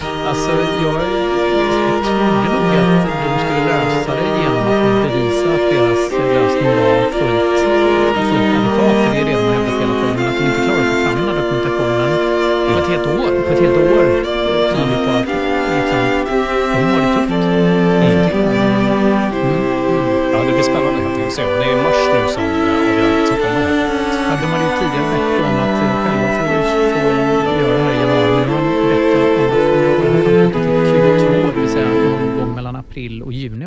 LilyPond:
<<
  \new Staff \with { instrumentName = "violin" } { \time 4/4 \tempo 4 = 59 dis''4 d''4 dis''4 f''4 | dis''4 d''4 c''4 d''4 | dis''2 f''4 d''4~ | d''4 c''4 d''8 dis''8 f''4 |
e''4 d''2 c''4~ | c''4 d''4 e''4 fis''4~ | fis''4 e''2 d''4 | c''4 b'8 a'8 b'4 a'4 | }
  \new Staff \with { instrumentName = "violin" } { \time 4/4 ais'1~ | ais'2 g'8 a'8 ais'4~ | ais'4 gis'8 fis'8 f'2~ | f'2. g'4~ |
g'4 a'4 g'2~ | g'4 b'4 a'2 | b'2 a'4. gis'8 | a'2 gis'4 e'4 | }
  \new Staff \with { instrumentName = "viola" } { \time 4/4 g'4 f'4 g'4 gis'4 | g'4 f'4 dis'4 f'4 | dis'8 ais8 c'2 ais4~ | ais4 f4 ais8 c'8 d'4 |
c'2 b4 e'4~ | e'4 g'4 e'4 d'4~ | d'2 cis'4 d'4 | e'4 f'4 b8 d'8 c'4 | }
  \new Staff \with { instrumentName = "cello" } { \time 4/4 dis4 ais8 gis8 g8 f8 dis8 d8 | dis8 g8 ais4 c'4 ais8 gis8 | g4 gis4 a4 ais4~ | ais4 a4 ais4 b4 |
c'4 f4 g4 c4~ | c4 b4 cis'4 d'8 cis'8 | b8 a8 g4 a4 b4 | a4 d8 e16 f16 e4 a,4 | }
>>